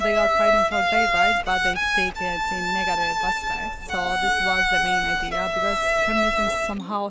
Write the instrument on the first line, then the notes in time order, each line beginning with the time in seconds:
violin
0.00 E5
0.70 F5
1.46 F#5
1.75 G#5
2.15 A5
3.88 F#5
5.31 E5